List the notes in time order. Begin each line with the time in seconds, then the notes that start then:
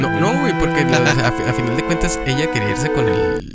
0.00 E3 E4 B4 G5
1.14 A3 C5 F#5
2.27 B3 D#4 B4
2.84 A4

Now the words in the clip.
No, no, güey, porque la- a, fi- a final de cuentas ella quería irse con el...